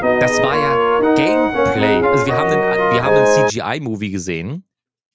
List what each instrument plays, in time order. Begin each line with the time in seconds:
0.00 tuba B3, trombone D#4, horn F#4, trumpet D#5
0.28 horn G#4
0.50 tuba A#3, trombone F4, horn A#4, trumpet C#5
0.98 tuba D#4, trombone D#4, trumpet F#5
1.24 horn C5
1.53 tuba A#3, trombone C#4, horn C#5
1.75 tuba C4, trombone D#4, horn G#4
2.00 tuba C#4, trombone F4, trumpet F5
2.27 trombone F#4, horn A#4, trumpet D#5
2.49 tuba F#3
2.77 trombone F4
3.02 tuba G#3, trombone D#4, horn C5, trumpet G#5